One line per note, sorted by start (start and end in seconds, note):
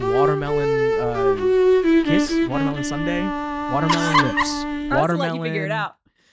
0.00 0.43 G4
0.46 1.14 A4
1.14 1.37 G4
1.38 1.83 F#4
1.83 2.04 E4
2.04 2.27 D4
2.29 2.50 E4
2.50 2.73 C#4
2.75 5.01 D4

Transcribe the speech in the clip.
watermelon uh kiss watermelon sunday watermelon lips watermelon figure it out.